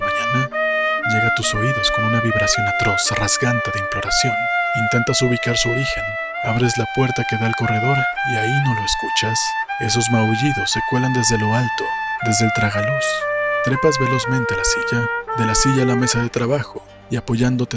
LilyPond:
\new Staff \with { instrumentName = "trumpet" } { \time 4/4 \tempo 4 = 118 d''4 dis''4 f''8. dis''16 d''4~ | d''8 dis''8 f''4 d''2 | f''2 e''2~ | e''8 f''8 g''2 f''4 |
g''4 a''2 g''4~ | g''4 a''2. | f''4 dis''4 d''4 c''4 | ais'2 a'4 g'8 a'16 ais'16 | }